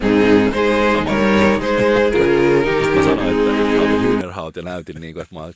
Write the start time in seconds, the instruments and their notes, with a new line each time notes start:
0.00 cello G#2, viola C4, violin D#4 G#4
0.51 cello G#3, viola D#4, violin G#4 C5
1.07 cello G3, violin A#4 C#5
1.59 cello G#3, violin G#4 C5
2.10 cello C#3, viola F4, violin A#4
2.63 cello D#3, viola D#4, violin G4
2.93 viola C#4
3.18 cello G#3, viola C4, violin D#4 G#4